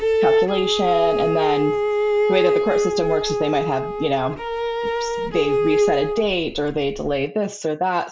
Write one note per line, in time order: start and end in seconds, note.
0.00 0.48 A4
0.48 4.35 G#4
4.37 5.30 A#4
5.30 6.27 G#4